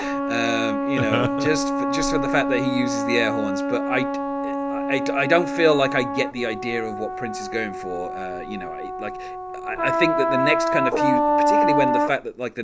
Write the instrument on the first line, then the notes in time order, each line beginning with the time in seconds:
trombone
0.00 C#4
6.33 F#4
9.77 E4
10.95 D4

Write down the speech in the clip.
um, you know just for, just for the fact that he uses the air horns, but I. I, I don't feel like I get the idea of what Prince is going for. Uh, you know, I, like I, think that the next kind of few, particularly when the fact that like the